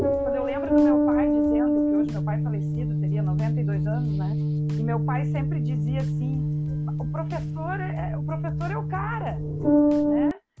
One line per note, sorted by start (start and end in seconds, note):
0.00 0.68 C#4
0.68 2.02 D4
2.02 9.61 D3
9.64 10.31 D4